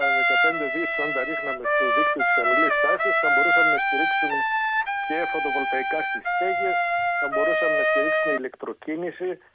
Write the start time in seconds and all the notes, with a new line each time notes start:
0.00 F5
0.53 E5
1.63 D5
2.19 F5
2.43 E5
2.69 D5
2.99 E5
3.23 F5
3.77 G5
4.30 A5
4.86 G5
6.24 F5
7.31 D#5